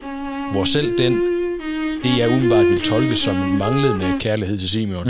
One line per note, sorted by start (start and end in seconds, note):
0.01 0.81 C#4
0.81 1.59 F4
1.59 1.99 D#4
2.02 2.21 C#4
2.21 2.41 D#4
2.41 2.79 F4
2.79 3.19 D#4
3.20 3.60 C#4
3.61 3.99 G#4
3.99 4.19 C#4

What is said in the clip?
hvor selv den, det jeg umiddelbart vil tolke som en manglende kærlighed til Simon, mm.